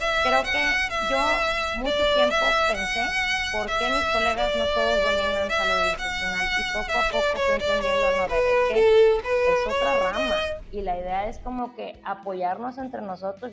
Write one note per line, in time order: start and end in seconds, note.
0.00 0.44 E5
0.44 0.89 F#5
0.89 1.81 E5
1.85 2.30 D5
2.30 2.74 E5
2.74 3.66 F#5
3.67 4.36 E5
4.37 5.49 D5
5.49 5.95 E5
5.98 6.88 F#5
6.88 7.11 E5
7.12 7.35 D5
7.36 7.59 C#5
7.59 7.81 D5
7.81 8.27 C#5
8.29 8.73 B4
8.73 9.20 A4
9.23 9.69 B4
9.69 10.13 C#5
10.13 10.59 D#5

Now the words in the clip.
creo que yo mucho tiempo pensé por qué mis colegas no todos dominan salud intestinal y poco a poco fui entendiendo, no, a ver, es que es otra rama y la idea es como que apoyarnos entre nosotros.